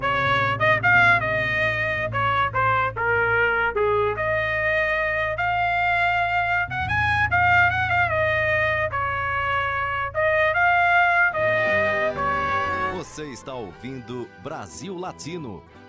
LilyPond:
\new Staff \with { instrumentName = "trumpet" } { \time 4/4 \tempo 4 = 148 cis''4. dis''8 f''4 dis''4~ | dis''4~ dis''16 cis''4 c''4 ais'8.~ | ais'4~ ais'16 gis'4 dis''4.~ dis''16~ | dis''4~ dis''16 f''2~ f''8.~ |
f''8 fis''8 gis''4 f''4 fis''8 f''8 | dis''2 cis''2~ | cis''4 dis''4 f''2 | dis''2 cis''2 | }